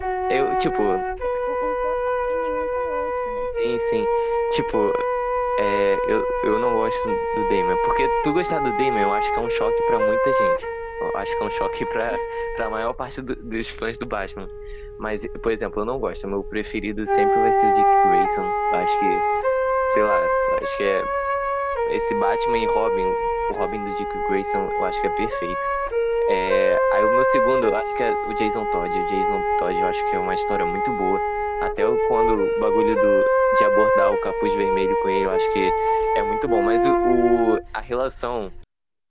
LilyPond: \new Staff \with { instrumentName = "flute" } { \time 4/4 \tempo 4 = 51 fis'4 b'2 ais'4 | b'2 ais'4 gis'4 | ais'8 c''8 ais'2 gis'4~ | gis'2~ gis'8 g'4 gis'8~ |
gis'8 c''4 cis''4 ais'4. | gis'4. cis''8 ais'8 c''4 gis'8~ | gis'2. a'8 ais'8 | c''4 ais'4 a'4 f'4 | }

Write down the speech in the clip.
eu, tipo, o- os dois aprendem um com o outro, né? sim, sim. Tipo, é, eu, eu não gosto do Damian. Porque tu gostar do Damian, eu acho que é um choque pra muita gente. Eu acho que é um choque pra, pra maior parte do- dos fãs do Batman. Mas, por exemplo, eu não gosto. Meu preferido sempre vai ser o Dick Grayson. Eu acho que, sei lá, acho que é esse Batman e Robin, o Robin do Dick Grayson, eu acho que é perfeito. É, aí o meu segundo, eu acho que é o Jason Todd. O Jason Todd, eu acho que é uma história muito boa. Até quando o bagulho do, de abordar o capuz vermelho com ele, eu acho que é muito bom. Mas o, o- a relação